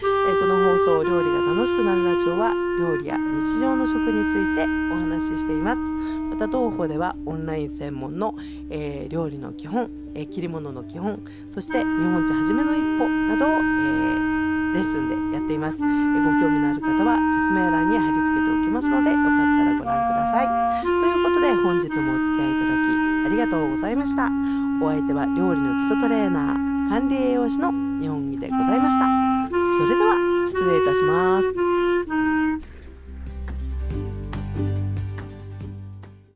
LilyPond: \new Staff \with { instrumentName = "clarinet" } { \time 4/4 \tempo 4 = 59 g'4 f'2 dis'4~ | dis'2. d'4~ | d'2.~ d'8 dis'8~ | dis'2.~ dis'8 d'8~ |
d'8 dis'2 d'4 ais8~ | ais8 f'4 dis'2 cis'8~ | cis'1 | c'4 f'4 fis'4 f'8 dis'8 | }